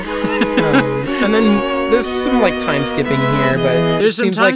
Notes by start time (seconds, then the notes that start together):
0.00 G#3 D#4 G#4 B4
1.05 A#3 C#4 F#4 C#5
2.02 B3 D#5
2.52 A#3
3.04 G#3 B4 E5
3.51 E3 G#4 D#5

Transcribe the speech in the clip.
Um, and then there's some like time skipping here, but There's it some seems time